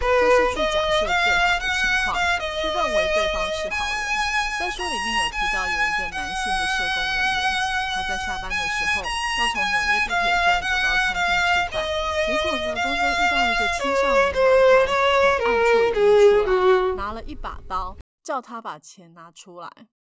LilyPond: \new Staff \with { instrumentName = "violin" } { \time 4/4 \tempo 4 = 113 b'4 dis''4 f''4 fis''4 | f''8 dis''2~ dis''8 gis''4~ | gis''4 ais''4 gis''4. fis''8~ | fis''1 |
gis''4 ais''4 gis''4 f''4 | fis''4 f''4 dis''2 | f''2 cis''4 c''4 | cis''4 ais'4 gis'4 fis'4 | }